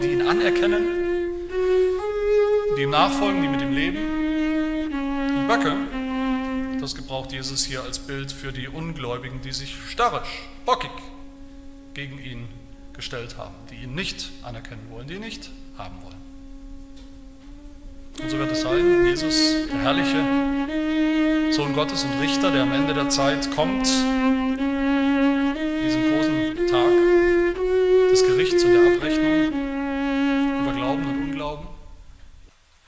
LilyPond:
\new Staff \with { instrumentName = "viola" } { \time 4/4 \tempo 4 = 61 f'4. fis'8 gis'4 cis'4 | dis'4 cis'4 c'4 cis'4~ | cis'1~ | cis'1~ |
cis'2~ cis'8 dis'8 f'8 dis'8 | cis'4 dis'4 cis'2 | c'4 cis'4 dis'4 f'4 | fis'4 f'8 dis'8 cis'2 | }